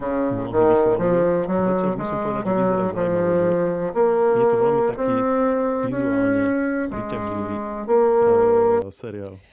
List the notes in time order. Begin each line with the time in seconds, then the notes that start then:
0.00 C#3
0.51 D#3
0.98 F3
1.47 F#3
1.97 G#3
2.44 F#3
2.95 F3
3.93 A#3
4.97 C4
5.90 C#4
6.90 G#3
7.86 A#3